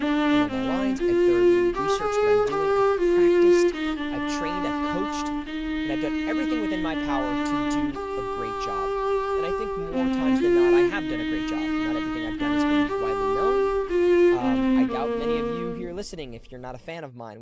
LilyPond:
\new Staff \with { instrumentName = "viola" } { \time 4/4 \tempo 4 = 121 d'4 c'4 f'4. g'8 | gis'4 g'4 f'4. dis'8 | d'2. dis'4~ | dis'2 d'2 |
g'1 | c'4 f'4 dis'2~ | dis'4 d'4 g'2 | f'4 c'4 ais2 | }